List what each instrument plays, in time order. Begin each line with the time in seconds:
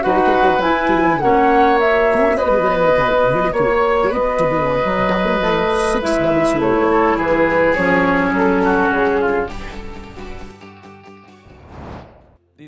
0.00 bassoon D#4, clarinet F#4, oboe B4, flute F#5
0.60 bassoon E4, clarinet E4, flute G#5
1.20 bassoon A#3, clarinet C#4, oboe C#5, flute F#5
1.79 clarinet F#4, flute E5
2.37 bassoon B3, oboe B4, flute D#5
3.52 bassoon A#3, oboe C#5, flute C#5
4.09 bassoon B3, oboe B4, flute D#5
4.84 bassoon F#3
5.41 bassoon A3
6.01 bassoon G#3, clarinet E4, flute E5
6.58 bassoon A3, flute C#5
6.90 oboe A4
7.16 bassoon E3, oboe G#4, flute B4
7.74 bassoon F3, clarinet C#4, flute C#5
8.31 bassoon F#3, flute A4
8.64 oboe F#4
8.90 bassoon C#3, flute G#4
9.20 oboe F4